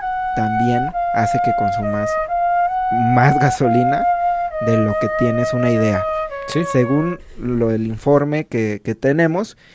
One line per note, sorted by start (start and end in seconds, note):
0.00 0.90 F#5
0.92 1.82 F5
1.82 2.26 D#5
2.28 2.67 F5
2.67 3.57 F#5
3.61 4.50 F5
4.50 6.29 D#5
6.29 7.18 C#5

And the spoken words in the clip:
también hace que consumas más gasolina de lo que tienes una idea. Sí. Según lo del informe que, que tenemos,